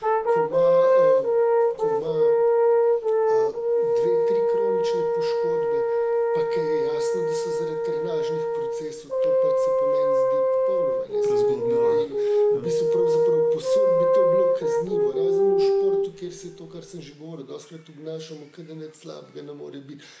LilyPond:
\new Staff \with { instrumentName = "horn" } { \time 4/4 \tempo 4 = 119 a'8 ais'8 c''4. ais'4 a'8 | ais'2 a'4 ais'4~ | ais'1~ | ais'1~ |
ais'2 c''2~ | c''2 gis'4 ais'4 | gis'4 ais'2 c''4~ | c''4 ais'8 gis'8 g'2 | }